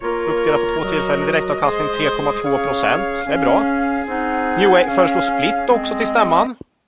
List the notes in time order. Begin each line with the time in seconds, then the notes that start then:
0.00 A#3 F4 A#4 C#5
0.81 F#3 F#4 D#5
1.59 G#3 G#4 C5
2.42 C#3 C#5 F5
3.24 C#4 G#4
4.06 C4 D#4 F#5
4.84 C#4 F5
5.66 G#3 C4 D#5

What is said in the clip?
Uppdelat på två tillfällen. Direktavkastning 3,2 procent. Det är bra. New Wave föreslår split också till stämman.